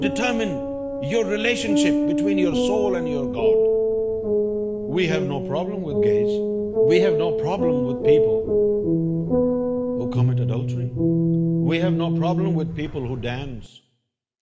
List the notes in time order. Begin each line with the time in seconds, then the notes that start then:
0.00 C#4
1.66 D4
2.52 B3
3.39 A3
4.23 G#3
5.07 F#3
5.90 G#3
6.73 A3
7.58 B3
8.02 A3
8.47 G#3
8.83 E3
9.30 B3
10.14 B2
10.96 E3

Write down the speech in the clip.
determine your relationship between your soul and your God. We have no problem with gays. We have no problem with people who commit adultery. We have no problem with people who dance.